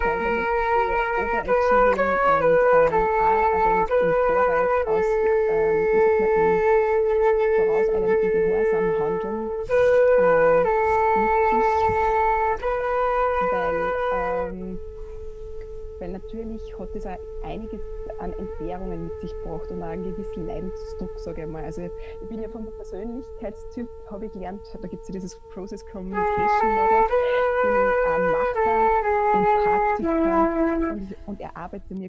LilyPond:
\new Staff \with { instrumentName = "flute" } { \time 4/4 \tempo 4 = 62 ais'4. b'8 cis''8 b'8 a'4 | b'4 a'2.~ | a'2 b'4 a'4~ | a'4 b'2 a'4~ |
a'1~ | a'1~ | a'2. gis'8 a'8 | b'4. a'8 gis'4 e'4 | }